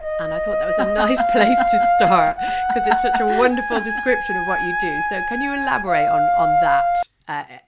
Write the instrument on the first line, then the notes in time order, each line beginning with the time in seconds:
flute
0.00 D#5
1.16 F5
2.35 F#5
3.49 G#5
5.86 F5